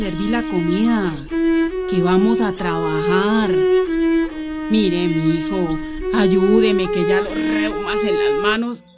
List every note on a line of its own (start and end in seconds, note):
0.00 1.25 D#4
1.31 1.69 E4
1.69 2.55 F#4
2.59 3.43 G#4
3.43 3.86 F#4
3.86 4.29 E4
4.30 6.01 D#4
6.01 6.84 F#4
6.84 7.27 G#4
7.29 7.70 D#4
7.70 8.56 G#4